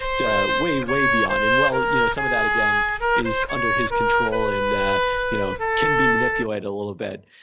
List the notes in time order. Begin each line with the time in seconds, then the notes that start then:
0.00 C5
0.87 C#5
1.29 C5
1.72 A#4
2.16 G#4
3.00 A#4
3.24 C5
3.48 C#5
3.90 A#4
4.31 B4
5.59 A4